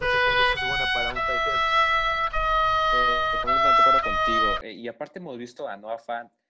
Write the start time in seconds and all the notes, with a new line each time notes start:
0.01 B4
0.55 F#5
1.15 E5
2.32 D#5
3.46 E5
4.02 D#5